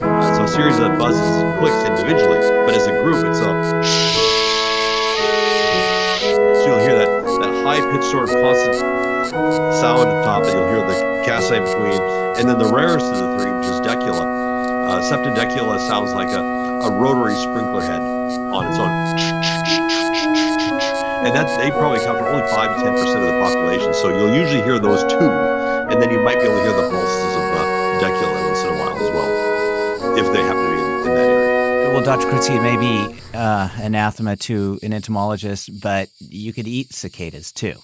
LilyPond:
<<
  \new Staff \with { instrumentName = "trumpet" } { \time 4/4 \tempo 4 = 58 e'4 b'2. | cis''4 dis''4 e''4 cis''4 | dis''8 e''8 fis''4 e''2 | dis''1~ |
dis''2 gis''2~ | gis''4 fis''8 e''8 dis''4 e''4 | fis''4 dis''4 cis''2 | b'4 cis''4 dis''4 cis''4 | }
  \new Staff \with { instrumentName = "horn" } { \time 4/4 b4 e'2 gis'4 | a'2 gis'4 fis'4~ | fis'4 b'4 cis''4 ais'4 | b'1~ |
b'1 | cis''2 b'2 | cis''4 b'4 ais'2 | gis'4 fis'2. | }
  \new Staff \with { instrumentName = "trombone" } { \time 4/4 gis8 fis8 gis8 a8 b4 e'4~ | e'4 fis'4 b4 cis'4 | b8 cis'8 dis'4 cis'4 fis'4~ | fis'1~ |
fis'2 e'2~ | e'4 fis'2 gis'4 | cis'4 dis'8 e'8 fis'2 | dis'4 cis'4 b4 cis'4 | }
  \new Staff \with { instrumentName = "tuba" } { \time 4/4 e8 dis8 e8 fis8 gis4 e4 | a4 gis8 fis8 gis4 ais4 | b4 dis4 ais4 fis4 | b1~ |
b2 e4 e'8 dis'8 | cis'8 b8 ais4 b4 gis4 | ais4 b4 fis2 | gis4 ais4 b4 ais4 | }
>>